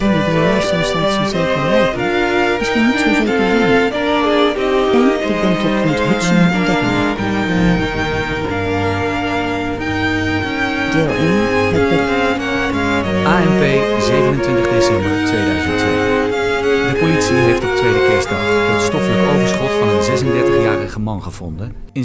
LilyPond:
<<
  \new Staff \with { instrumentName = "violin" } { \time 4/4 \tempo 4 = 92 d''2 dis''4 f''4 | g''4 f''4 d''4 dis''4~ | dis''4 f''2 g''4~ | g''4 f''2 g''4~ |
g''4 gis''4 f''4 fis''8 f''8 | dis''2 cis''4 fis''4~ | fis''4 f''8 fis''8 gis''4 fis''4 | f''4 dis''2 cis''4 | }
  \new Staff \with { instrumentName = "violin" } { \time 4/4 b'4 d''4 c''4 ais'4~ | ais'4 a'4 ais'8 gis'8 g'4 | c''2 ais'2~ | ais'1~ |
ais'4 gis'2 cis''4~ | cis''4 c''4 ais'2 | gis'2. ais'8 c''8 | cis''2~ cis''8 c''8 gis'4 | }
  \new Staff \with { instrumentName = "viola" } { \time 4/4 g'2. f'4 | dis'8 d'8 c'4 d'4 dis'4~ | dis'2 d'4 dis'4~ | dis'4 d'2 dis'4~ |
dis'2 cis'2 | ais'4 gis'8 fis'8 f'4 dis'4~ | dis'4 cis'4 dis'8 f'8 fis'4 | gis'4 ais'4 gis'8. fis'16 f'4 | }
  \new Staff \with { instrumentName = "cello" } { \time 4/4 g8 a8 b8 g8 c'4 d'4 | dis'4 f'4 ais4 c'8 ais8 | gis8 g8 gis8 f8 ais8 gis8 g8 f8 | dis4 ais2 dis'4 |
cis'4 c'4 cis'8 c'8 ais8 gis8 | fis4 gis4 ais4 dis'4 | c'4 cis'4 c'4 ais4 | gis4 fis4 gis4 cis4 | }
>>